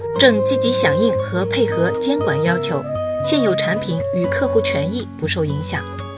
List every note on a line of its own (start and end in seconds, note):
0.00 0.25 A#4
0.25 1.29 C5
1.32 2.83 A#4
2.83 3.86 D#5
3.88 4.91 C#5